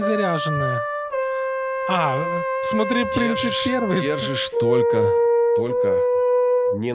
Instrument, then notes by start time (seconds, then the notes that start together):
horn
0.00 D5
1.11 C5
4.53 A#4
5.66 B4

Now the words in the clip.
заряженное. А, смотри, принцип первый. Держишь только, только не